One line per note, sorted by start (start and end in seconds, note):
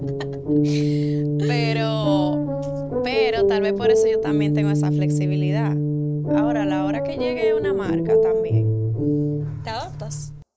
0.00 0.45 C#3
0.45 2.02 D3
2.03 2.45 D4
2.45 2.90 C#4
2.92 3.12 B3
3.12 3.35 A3
3.35 3.80 G3
3.82 4.23 A3
4.23 6.24 D3
6.27 6.94 D4
6.94 7.16 C#4
7.17 7.38 B3
7.38 7.61 A3
7.61 7.83 G3
7.85 8.06 E3
8.06 8.49 A3
8.49 8.94 A2
8.97 9.42 D3